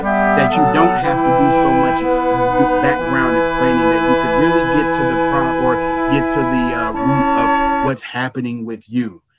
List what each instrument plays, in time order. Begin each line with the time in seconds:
0.00 bassoon G3, clarinet B3, oboe G4, flute E5
0.49 bassoon F#3, oboe A4, flute F#5
1.01 bassoon E3, clarinet E4, oboe B4, flute G5
2.01 bassoon B3, flute F#5
2.47 clarinet D#4
2.98 bassoon E3, clarinet E4, flute G#5
5.93 bassoon E4
6.91 bassoon C#4, oboe C#5, flute A5